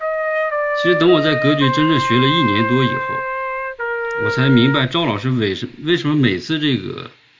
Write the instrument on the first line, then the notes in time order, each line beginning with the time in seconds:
trumpet
0.00 D#5
0.51 D5
1.07 D#5
1.61 C5
3.78 A#4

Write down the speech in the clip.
其实等我在格局真正学了一年多以后，我才明白赵老师为什为什么每次这个